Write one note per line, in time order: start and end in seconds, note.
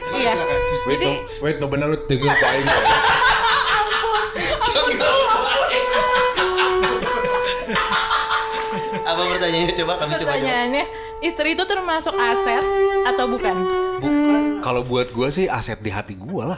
0.00 1.27 B4
1.27 5.71 A4
5.71 6.35 B4
6.37 7.00 F#4
7.04 7.65 B4
7.65 12.11 A4
12.11 13.38 G4
13.40 14.01 F#4
14.01 14.65 D4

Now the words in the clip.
Iya. silakan. Wait, no, wait, no benar tegur kok aing. ya. Apa pertanyaannya coba kami coba jawab. Pertanyaannya, istri itu termasuk aset atau bukan? Bukan. Kalau buat gua sih aset di hati gua lah.